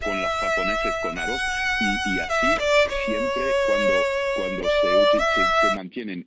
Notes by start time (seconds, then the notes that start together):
0.01 E5
1.15 F#5
2.29 E5
2.59 D5
2.89 C#5
4.63 D5
5.18 E5